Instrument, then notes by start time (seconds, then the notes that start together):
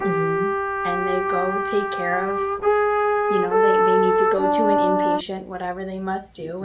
trombone
0.00 G4
2.62 G#4
3.49 A4
4.37 D4